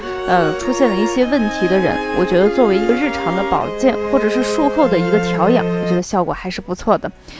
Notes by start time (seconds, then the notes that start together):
0.00 A#3 F#4 C#5 F#5
0.59 F4 A#5
1.19 C4 D#4 D#5 G#5
1.80 G#4
2.40 C#4 F4 F5
3.01 G4 A#4
3.61 G#3 G#4 C5 D#5
4.77 F3 A4 F5
5.44 D#5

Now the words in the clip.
呃，出现了一些问题的人，我觉得作为一个日常的保健或者是术后的一个调养，我觉得效果还是不错的。